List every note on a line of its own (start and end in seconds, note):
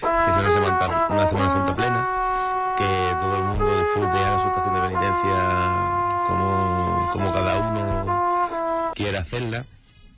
0.03 0.44 E4
0.44 0.66 G#4
0.66 0.88 F#4
0.90 1.10 E4
1.10 1.32 D#4
1.36 1.77 C#4
1.77 3.56 F#4
3.59 4.01 G#4
4.01 4.90 F#4
4.94 7.17 F4
7.17 8.06 E4
8.06 8.50 F4
8.50 8.93 E4